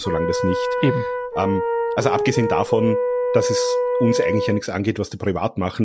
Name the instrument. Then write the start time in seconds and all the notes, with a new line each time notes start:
horn
0.03 B4
1.32 A#4
2.00 G#4
2.32 A#4
2.68 B4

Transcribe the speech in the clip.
solange das nicht. Eben. Ähm, also abgesehen davon, dass es uns eigentlich ja nichts angeht, was die privat machen.